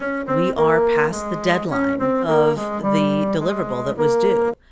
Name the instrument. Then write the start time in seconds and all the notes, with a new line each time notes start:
bassoon
0.00 C#4
0.26 C4
0.56 A#3
1.10 G#3
1.69 C#4
1.98 C4
2.27 A#3
2.55 G#3
2.81 G3
3.38 G#3
3.96 A#3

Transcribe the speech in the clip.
We are past the deadline of the deliverable that was due.